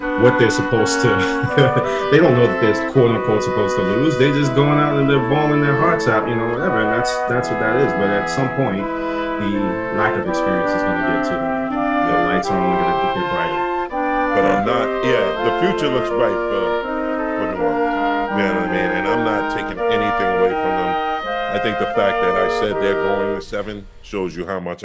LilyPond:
<<
  \new Staff \with { instrumentName = "flute" } { \time 4/4 \tempo 4 = 82 b'4 cis''4 d''8 e''16 d''16 e''4 | dis''2 e''4 cis''4~ | cis''4 dis''4 e''2~ | e''4 c''4 d''4 e''4 |
f''4 g''4 a''4 g''8 f''8 | dis''4 f''8 dis''8 d''4 dis''4 | f''4 g''2 f''4 | g''4 f''2 dis''4 | }
  \new Staff \with { instrumentName = "oboe" } { \time 4/4 fis'2~ fis'8 b'8 a'4 | b'2. a'4~ | a'8 gis'8 fis'4 gis'2 | b'4 a'4 g'2 |
d''4 c''2 d''4 | c''2 ais'4. a'8 | ais'4. gis'8 ais'4 d''4 | dis''2 d''4 ais'4 | }
  \new Staff \with { instrumentName = "clarinet" } { \time 4/4 d'4 cis'4 b8 g'8 fis'8 e'8 | fis'2 e'2~ | e'4 b2. | e'4. f'8 e'8 d'4 c'8~ |
c'8 gis'8 g'4 f'4 d'4 | g'4 f'2 dis'4 | d'4 dis'2 ais'4~ | ais'4 c''4 ais'8 gis'8 g'4 | }
  \new Staff \with { instrumentName = "bassoon" } { \time 4/4 b4 ais4 b4 c'4 | b2 gis4 a4~ | a4 b4 e2 | gis4 a4 b4 c'4 |
d'4 e'4 f'4 b4 | c'8 ais8 a4 ais4 c'4 | ais8 gis8 g8 f8 dis8 gis8 ais4 | dis'4 gis4 ais4 dis4 | }
>>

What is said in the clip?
what they're supposed to. they don't know that they're quote unquote supposed to lose. They're just going out and they're balling their hearts out, you know, whatever. And that's that's what that is. But at some point, the lack of experience is going to get to them, and the, yeah. the lights are only going to get brighter but yeah. I'm not. Yeah, the future looks bright for for New Orleans. You know what I mean? And I'm not taking anything away from them. I think the fact that I said they're going to seven shows you how much